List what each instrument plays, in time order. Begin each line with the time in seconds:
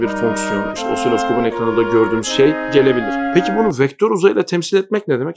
0.00 bassoon G3, clarinet D#4, oboe A#4, flute D#5
0.74 bassoon A3, clarinet C4, oboe C5, flute F5
1.48 bassoon A#3, clarinet F4, oboe A#4, flute C#5
2.22 bassoon C4, clarinet D#4, oboe G#4, flute D#5
2.98 bassoon C#4, clarinet C#4, flute F5
3.34 clarinet D#4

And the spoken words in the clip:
bir fonksiyon, işte osiloskopun ekranında gördüğümüz şey gelebilir. Peki bunu vektör uzayla temsil etmek ne demek?